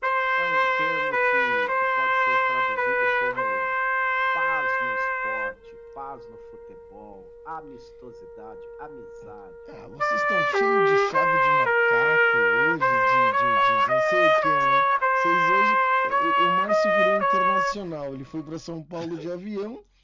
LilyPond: \new Staff \with { instrumentName = "trumpet" } { \time 4/4 \tempo 4 = 108 c''2 b'4 c''4~ | c''4 b'4 c''2~ | c''2 ais'2~ | ais'1~ |
ais'2 d''4 g'4 | c''4 ais'2 c''4 | cis''4 dis''4 cis''4 c''4~ | c''4 cis''4 dis''4 cis''4 | }